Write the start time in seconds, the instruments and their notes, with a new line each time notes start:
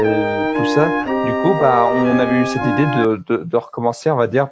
0.00 trombone D#4, tuba D#4, horn A#4, trumpet G5
0.53 tuba D4, trombone F4, trumpet G#5
1.04 tuba C4, trombone G4, horn D#5, trumpet A#5
1.56 tuba A#3
2.05 tuba C4, trumpet G#5
2.55 tuba D4, trombone F4, horn F5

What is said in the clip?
tout ça. Du coup, bah on avait eu cette idée de, de, de recommencer, on va dire,